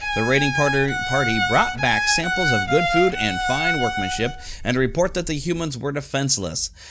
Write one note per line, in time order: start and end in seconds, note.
0.00 0.87 G#5
0.87 1.77 F#5
1.78 2.22 G#5
2.22 2.67 F#5
2.67 3.12 F5
3.12 4.46 F#5